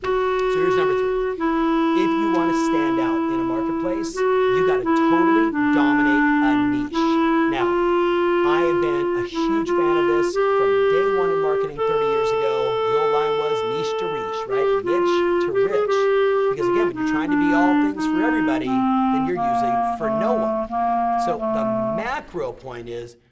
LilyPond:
\new Staff \with { instrumentName = "clarinet" } { \time 4/4 \tempo 4 = 87 fis'2 e'2~ | e'2 fis'4 e'4 | d'2 e'4 f'4~ | f'4. e'8 f'4 g'4~ |
g'4 a'2.~ | a'4 g'8 f'4 g'16 gis'16 g'4 | f'8 dis'8 d'4 dis'4 c'4 | ais4 a4 ais4 a4 | }